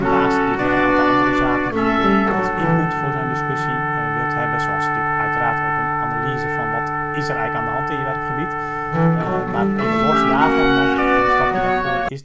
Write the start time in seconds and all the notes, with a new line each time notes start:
0.00 F#3 C#4 F#4 A4
0.57 B3 D4 D5
1.71 A3 C#4 A4 E5
2.00 G3
2.30 F#3 D4 F#5
2.61 E3
2.89 D3
8.93 E3
9.24 F#3
9.51 G3
9.77 A3 E5
10.11 C#4 G4
10.39 A#3 F#4 F#5
10.96 B3 D5
11.25 B3
11.51 F#3 C#5
11.83 A#3